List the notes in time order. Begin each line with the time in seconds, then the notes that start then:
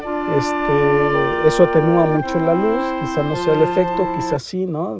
0.00 D4 F4 D5 A5
1.11 A#3 G5
2.21 C4 E4 C5
3.30 F3 F4 A5
3.87 E4